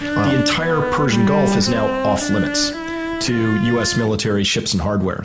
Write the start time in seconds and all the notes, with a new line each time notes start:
0.00 D4
0.54 B3
1.09 G3
1.64 C4
2.18 D4
2.72 E4
3.29 F4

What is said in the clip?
wow. the entire Persian Gulf is now off limits to U.S. military ships and hardware.